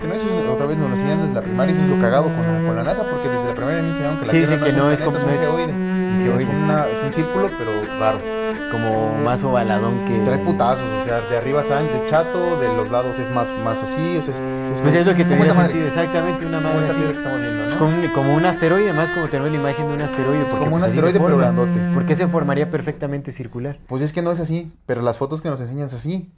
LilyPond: \new Staff \with { instrumentName = "cello" } { \time 4/4 \tempo 4 = 84 a4 g4 fis4 e4 | b4 cis'4 d'4 b4 | fis4 g8 a8 b8 e'8 c'8 a8 | d'8 d8 g2 c'8 ais8 |
a4 b4 c'2 | c4 f4 c'4 cis'4 | d'4 e'4 f'4 ais4 | c'4 f2. | }